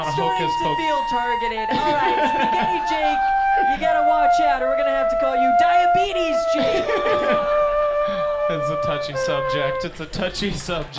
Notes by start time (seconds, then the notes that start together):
0.00 A#5
1.55 A5
3.00 G5
3.80 F5
4.57 E5
5.30 F5
6.09 E5
6.84 D5
9.12 C5